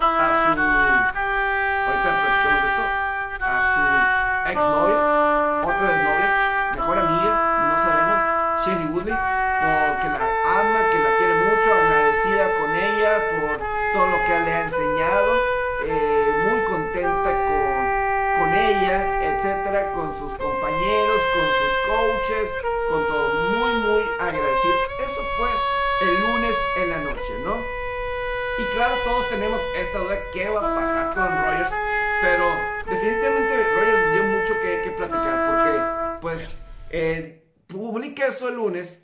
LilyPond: \new Staff \with { instrumentName = "oboe" } { \time 4/4 \tempo 4 = 53 e'8 fis'8 g'2 fis'4 | d'4 g'4 e'2 | fis'4 a'2. | gis'4 b'4 a'4 g'4~ |
g'2 c''2 | ais'4. c''8 cis''2 | b'2. e'8 fis'8 | gis'4 a'2 e'4 | }